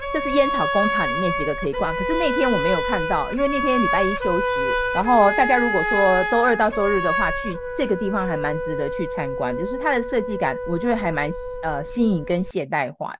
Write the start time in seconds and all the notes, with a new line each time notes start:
0.00 C#5
1.72 B4
3.37 C#5
4.20 B4
5.03 G#4
6.71 C#5
7.53 B4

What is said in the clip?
这是烟草工厂里面几个可以逛，可是那天我没有看到，因为那天礼拜一休息。然后大家如果说周二到周日的话，去这个地方还蛮值得去参观，就是它的设计感，我觉得还蛮呃新颖跟现代化。